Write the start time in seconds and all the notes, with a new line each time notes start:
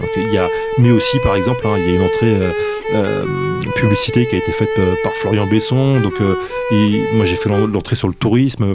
0.00 A4
0.81 B4
1.60 A4
2.40 G#4
2.83 A4
3.05 G#4
3.23 F#4
3.65 B4
4.06 A4
5.93 G4
6.10 F#4
6.49 B4
6.91 A4
7.49 G4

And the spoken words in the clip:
Donc, il y a, mais aussi, par exemple, hein, il y a une entrée euh, publicité qui a été faite par Florian Besson. Donc, moi, j'ai fait l'entrée sur le tourisme.